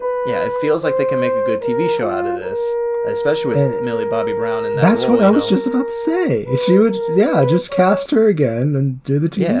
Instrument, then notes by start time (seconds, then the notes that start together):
horn
0.00 B4
0.81 C5
1.61 A#4
2.00 F4
2.41 A#4
6.45 B4
6.86 A#4
7.24 B4
7.68 C#5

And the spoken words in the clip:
yeah, it feels like they can make a good TV show out of this, especially with And Millie Bobby Brown in that. That's role, what I you was just about to say. She would, yeah, just cast her again and do the TV Yeah.